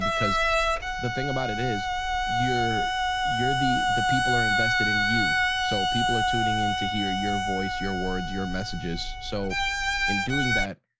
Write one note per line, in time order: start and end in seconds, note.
0.00 0.79 E5
0.81 9.50 F#5
9.50 10.28 G5
10.29 10.66 F#5